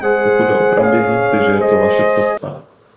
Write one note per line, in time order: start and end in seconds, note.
0.00 0.79 G#3
0.00 2.37 G#4
0.00 0.80 C5
0.00 0.80 F#5
0.79 1.58 C#4
0.79 1.57 C#5
0.79 1.60 F5
1.57 2.37 G#3
1.57 2.36 C5
1.57 2.37 D#5